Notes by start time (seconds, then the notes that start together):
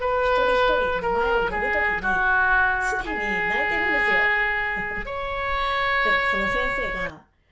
0.00 B4
1.02 A#4
1.50 G#4
2.02 F#4
3.05 G#4
5.05 C#5